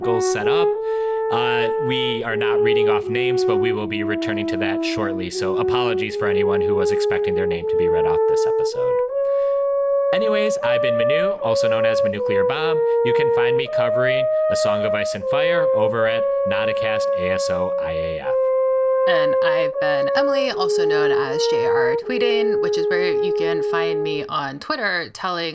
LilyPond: \new Staff \with { instrumentName = "horn" } { \time 4/4 \tempo 4 = 79 fis'8 gis'8 a'2 gis'4 | fis'4 e'2 fis'4 | gis'2 a'4. b'8 | cis''2 d''4 cis''4 |
b'8 ais'4. dis''2 | c''4 cis''2. | c''2 cis''4 gis'4 | ais'4 gis'2. | }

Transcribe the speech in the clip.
goals set up, uh, we are not reading off names, but we will be returning to that shortly. So apologies for anyone who was expecting their name to be read off this episode. Anyways, I've been Manu, also known as Manuclear Bomb. You can find me covering A Song of Ice and Fire over at Notacast ASO IAF. And I've been Emily, also known as JR Tweeting, which is where you can find me on Twitter telling